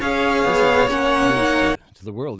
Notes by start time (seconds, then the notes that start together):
0.00 C#4 G#4 C#5 F5
0.44 B3
0.87 A#3 C#4 F#5
1.35 D#4